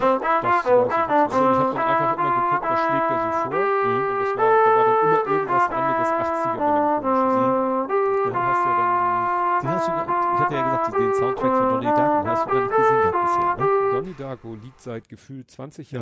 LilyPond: \new Staff \with { instrumentName = "trombone" } { \time 4/4 \tempo 4 = 137 c'8 e'8 f'8 b8 e'8 d'8 c'4 | e'4 f'4 e'2 | g'2 a'2 | g'8 f'8 e'2 d'4 |
c'2 g'4 f'4~ | f'2 e'4 f'4 | e'4 g'4 c'4 d'4 | e'8 g'8 a'4 f'4 g'4 | }